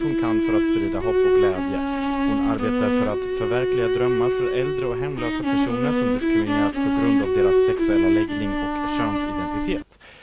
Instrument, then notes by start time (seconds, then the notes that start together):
viola
0.00 E4
1.01 F#4
1.54 C#4
2.58 B3
3.09 F#4
5.17 D#4
5.43 C#4
5.68 B3
6.21 E4
6.46 D4
6.74 C#4
7.24 F#4
7.78 E4
8.28 D4